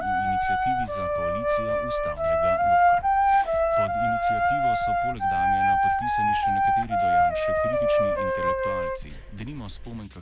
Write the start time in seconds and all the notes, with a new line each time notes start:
0.00 F#5
0.87 D5
2.16 E5
2.57 F5
3.02 G5
3.45 E5
3.87 F5
5.19 G5
6.00 G#5
6.42 G5
6.89 F5
7.30 D#5
7.73 D5
8.16 C5